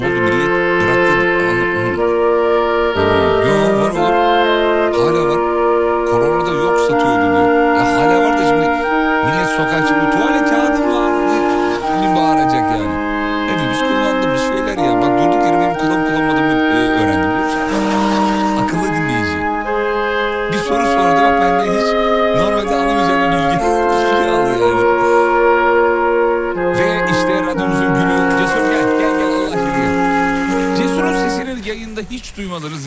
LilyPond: <<
  \new Staff \with { instrumentName = "flute" } { \time 4/4 \tempo 4 = 61 c''2 d''4 dis''4 | f''8 dis''8 d''2 f''4~ | f''4 g''2 gis''4 | g''4 gis''2 f''4 |
g''2 ais''4 gis''4~ | gis''4 f''4 dis''4 f''4~ | f''4 cis''2 c''4 | ais'4 c''4 gis'4 ais'4 | }
  \new Staff \with { instrumentName = "oboe" } { \time 4/4 a'2 ais'2 | c''4 ais'2.~ | ais'1~ | ais'4 c''2 ais'4~ |
ais'2. gis'4 | c''4 cis''4 dis''4 cis''4 | c''4 ais'2 gis'4 | fis'2 gis'4. fis'8 | }
  \new Staff \with { instrumentName = "clarinet" } { \time 4/4 f'2. g'4 | f'2. d'4~ | d'4 dis'2 f'4 | dis'2. f'4 |
dis'1 | gis'1 | f'2.~ f'8 dis'8 | cis'4 dis'4 cis'2 | }
  \new Staff \with { instrumentName = "bassoon" } { \time 4/4 f2 ais4 a8 g8 | a4 ais2.~ | ais4 dis'4 d'2 | dis'4 gis4 c'4 d'4 |
dis'2 g4 gis4~ | gis4 cis'4 c'4 cis'4 | a4 ais2 f4 | fis8 f8 dis4 f4 fis4 | }
>>